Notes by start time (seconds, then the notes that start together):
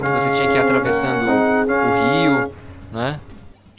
0.00 C#3 C#4 G#4 F5
0.45 C#4
0.61 C4
0.84 A#3 A#4 F#5
1.25 C4 D#4 G#4
1.67 C#4 F5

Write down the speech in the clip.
Que você tinha que ir atravessando o rio, né?